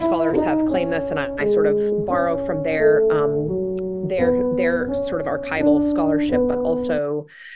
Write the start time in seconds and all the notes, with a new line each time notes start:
0.00 E4
0.36 D#4
0.69 C#4
1.39 G#3
2.09 C#4
2.78 A3
3.47 F#3
4.18 B3
4.87 C#4
5.59 D4
6.31 B3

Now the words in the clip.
scholars have claimed this, and I, I sort of borrow from their um, their their sort of archival scholarship, but also.